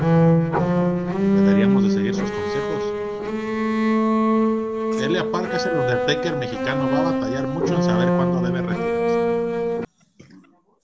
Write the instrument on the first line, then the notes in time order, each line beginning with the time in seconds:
double bass
0.00 E3
0.58 F3
1.11 G3
2.21 G#3
3.26 A3
5.46 B3
6.53 C4
7.66 F3
8.75 A#3